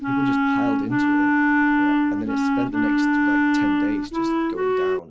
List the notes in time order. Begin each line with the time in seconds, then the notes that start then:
0.00 C#4
0.88 D4
2.24 C#4
2.70 D4
4.11 E4
4.54 F#4